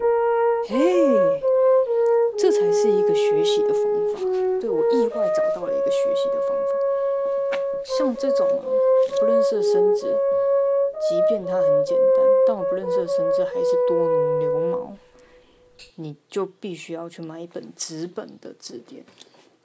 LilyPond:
\new Staff \with { instrumentName = "horn" } { \time 4/4 \tempo 4 = 129 ais'4. c''8 cis''4 c''4 | ais'4 gis'2.~ | gis'4 fis'4 ais'4 dis''4 | cis''1~ |
cis''4 c''8 cis''4 c''4 cis''8~ | cis''8 gis'4 cis''2 dis''8~ | dis''8 cis''4 c''4. cis''8 b'8 | cis''4 b'2. | }